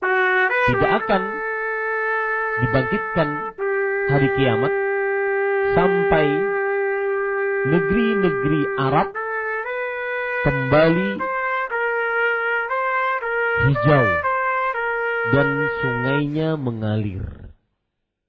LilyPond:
\new Staff \with { instrumentName = "trumpet" } { \time 4/4 \tempo 4 = 118 fis'4 b'8 g'8 a'2~ | a'2. g'4~ | g'1~ | g'1~ |
g'2 a'4 b'4~ | b'2 c''4 ais'4~ | ais'4 c''4 ais'4 d''4 | c''4 ais'2. | }